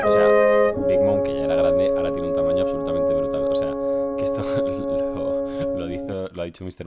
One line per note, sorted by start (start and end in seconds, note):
0.00 0.74 G#3
0.00 6.13 G#4
0.00 0.73 C5
0.00 0.74 D#5
0.73 6.13 C#4
0.73 6.13 C#5
0.73 6.13 F5